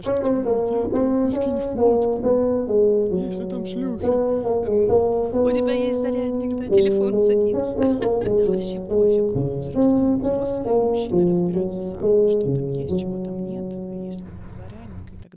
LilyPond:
\new Staff \with { instrumentName = "tuba" } { \time 4/4 \tempo 4 = 135 cis'8 c'8 ais4 c'4 cis'4 | ais4 b4 gis4 fis4~ | fis4 b4 ais8 gis8 ais4 | b2. g4 |
gis4 cis'8 c'8 ais8 gis8 fis4 | gis4 cis4 c'4 cis'4 | ais4 f4 fis4 gis4 | cis4 fis2. | }